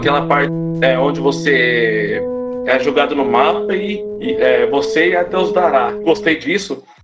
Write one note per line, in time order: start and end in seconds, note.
0.00 2.09 E3
2.11 3.15 B3
3.15 4.20 G#3
4.21 5.26 A3
5.27 6.33 G#3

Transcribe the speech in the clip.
aquela parte é, onde você é jogado no mapa e, e é, você e a Deus dará. Gostei disso.